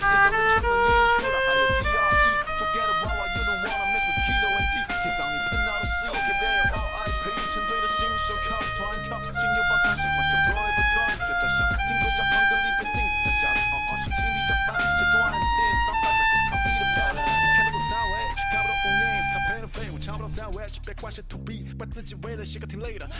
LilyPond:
\new Staff \with { instrumentName = "oboe" } { \time 4/4 \tempo 4 = 98 g'8 a'8 ais'4 c''4 d''4 | dis''4 f''4 g''2 | f''2 g''4 dis''4~ | dis''2.~ dis''16 f''8.~ |
f''16 g''4 gis''4 f''4 g''8.~ | g''4 gis''2 g''4 | f''4 ais''4 a''4 g''4 | a''4 ais''4 g''2 | }